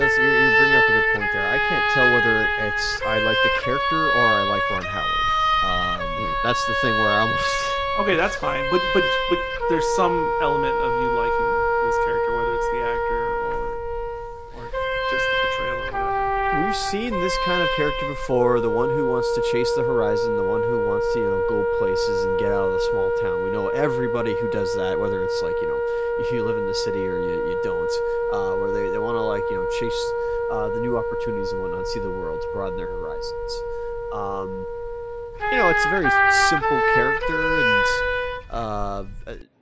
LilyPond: \new Staff \with { instrumentName = "oboe" } { \time 4/4 \tempo 4 = 50 a'4 gis'4. c''8 cis''4 | dis''4 cis''2 c''4 | ais'1~ | ais'16 c''4 g'4 c''4 ais'8.~ |
ais'1~ | ais'1~ | ais'1~ | ais'4. gis'8 g'8 a'8 b'4 | }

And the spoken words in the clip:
That's you're, you're bringing up a good point there. I can't tell whether it's I like the character or I like Ron Howard. Um, mm. That's the thing where I almost okay, that's fine. But but but there's some element of you liking this character, whether it's the actor or or just the portrayal or whatever. We've seen this kind of character before, the one who wants to chase the horizon, the one who wants to, you know, go places and get out of the small town. We know everybody who does that, whether it's like, you know, you live in the city or you, you don't, uh, where they, they want to like, you know, chase uh, the new opportunities and whatnot, see the world, broaden their horizons. Um, you know, it's a very simple character, and uh,